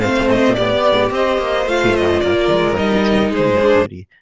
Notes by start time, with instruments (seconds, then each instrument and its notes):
0.00 cello A3, viola C4, violin C5 F5
0.30 violin D#5
0.54 cello B3, viola G4, violin D5
1.10 cello C4, violin C5 D#5
1.38 cello A#3
1.65 cello A3, viola F4, violin F5
1.95 violin D#5
2.20 cello A#3, violin A#4 D5
2.51 cello G#3
2.75 cello G3, viola D#4, violin D#5
3.30 cello G#3, violin G#4 C5
3.61 viola D4